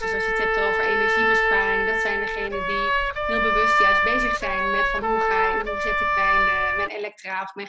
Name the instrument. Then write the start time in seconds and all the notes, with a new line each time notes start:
oboe
0.00 A4
2.50 C#5
3.14 D5
4.40 C#5
5.01 A4
5.65 D5